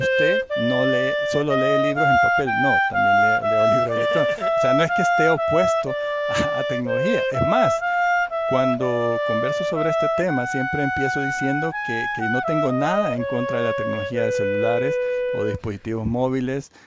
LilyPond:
\new Staff \with { instrumentName = "clarinet" } { \time 4/4 \tempo 4 = 123 c''4 d''2 dis''4 | f''4 g''4 f''4 e''4 | d''4 e''4 f''4 e''4 | d''2 c''4 e''4 |
f''4 e''4 d''2 | e''4 fis''2. | gis''4 fis''8 e''8 dis''4 cis''4~ | cis''4 b'2. | }